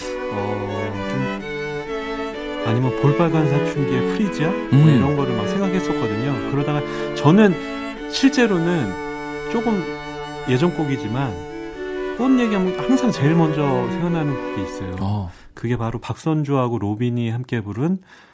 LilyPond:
<<
  \new Staff \with { instrumentName = "violin" } { \time 4/4 \tempo 4 = 128 b'4. cis''8 d''8 e''8 fis''4 | e''4 d''4 cis''4 b'4 | a'4 b'4 cis''4 d''4 | e''2 d''2 |
e''4 fis''2.~ | fis''1~ | fis''2 e''4 d''4 | cis''2 b'2 | }
  \new Staff \with { instrumentName = "violin" } { \time 4/4 fis'2 b'4 a'4~ | a'4. gis'8 a'4 gis'4 | fis'4 e'2 fis'8 gis'8 | a'4. g'8 f'2 |
a'1~ | a'1~ | a'4. b'8 cis''4 b'4~ | b'4 ais'4 fis'2 | }
  \new Staff \with { instrumentName = "viola" } { \time 4/4 d'1 | cis'4 d'4 e'4. d'8 | cis'4 b4 a2 | d'4 cis'4 a2 |
cis'4 d'2.~ | d'1~ | d'8 e'8 fis'4 g'8 fis'4. | g'4 fis'8 e'8 d'2 | }
  \new Staff \with { instrumentName = "cello" } { \time 4/4 b4. a8 g4 d4 | a4 b4 a4 e4 | fis4 gis4 a4 fis4 | d4 a,4 d2 |
a4 d'2 d4~ | d1~ | d4 d'4 ais4 b4 | e4 fis4 b2 | }
>>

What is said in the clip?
어 좀 아니면 볼빨간 사춘기의 프리지아 뭐 음. 이런 거를 막 생각했었거든요. 그러다가 저는 실제로는 조금 예전 곡이지만 꽃 얘기하면 항상 제일 먼저 생각나는 곡이 있어요. 어. 그게 바로 박선주하고 로빈이 함께 부른